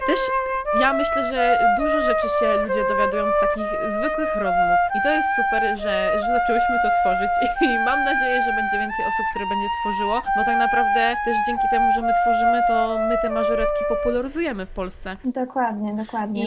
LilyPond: \new Staff \with { instrumentName = "flute" } { \time 4/4 \tempo 4 = 135 c''4. d''8 e''4 f''4 | dis''4 d''4 c''4 d''4 | dis''2 f''4 g''4~ | g''4 dis''4 f''2~ |
f''4 g''2. | a''4 ais''2 g''4~ | g''4 gis''4 g''4 f''4~ | f''4 e''4 d''2 | }